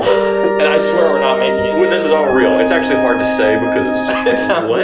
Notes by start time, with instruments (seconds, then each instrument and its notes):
0.00 tuba G3, trombone A#4, horn D5, trumpet A#5
1.15 horn D#5
2.27 tuba C4, trombone D#4, trumpet G#5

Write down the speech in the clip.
and I swear we're not making it. Well, this is all real. It's actually hard to say because it's just it sounds what?